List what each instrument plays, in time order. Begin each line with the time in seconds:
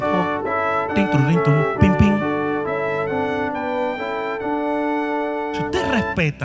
0.00 tuba D4, trombone F#4, horn A4, trumpet D5
0.44 tuba C#4, trombone E4, trumpet E5
0.88 trombone D4, tuba D4, trumpet F#5
1.30 tuba A3, trombone C#4, trumpet E5
1.55 horn G4
1.73 tuba D3, trombone D4, horn F#4, trumpet D5
2.18 tuba D4, trombone F#4, horn A4
2.64 tuba C#4, trombone E4, trumpet E5
3.07 tuba C4, trombone D4, trumpet F#5
3.52 tuba B3, horn B4, trumpet G5
3.96 tuba C#4, trombone E4, horn A4
4.39 trombone D4, tuba D4, trumpet F#5
5.72 tuba C#4, trombone E4, trumpet A5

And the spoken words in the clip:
acabó. Tintum, pim, pim. Si usted respeta